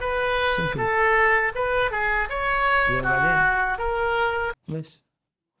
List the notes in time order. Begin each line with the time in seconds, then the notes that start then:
0.00 B4
0.77 A4
1.54 B4
1.91 G#4
2.29 C#5
3.03 F#4
3.78 A#4